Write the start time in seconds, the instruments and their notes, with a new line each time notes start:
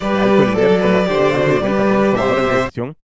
0.00 cello G3, viola G4, violin B4 D5
0.52 cello F#3, viola A4, violin A4
0.80 violin B4
1.06 cello D3, viola G4, violin C5
1.34 viola F#4
1.60 cello G3, viola G4, violin B4
2.14 cello C3, violin C5 E5